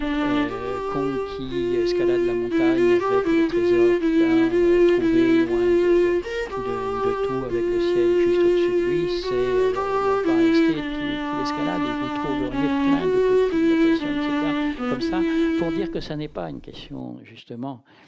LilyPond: \new Staff \with { instrumentName = "viola" } { \time 4/4 \tempo 4 = 120 d'4 g'2 f'4~ | f'4 e'8 f'8 g'8 e'8 f'4 | e'4 f'4 e'4 f'4~ | f'8 ais'8 g'2 f'4~ |
f'2~ f'8 fis'4 g'8~ | g'8 e'4 d'2~ d'8~ | d'4 cis'4 fis'4 e'4 | d'4. b8 e'2 | }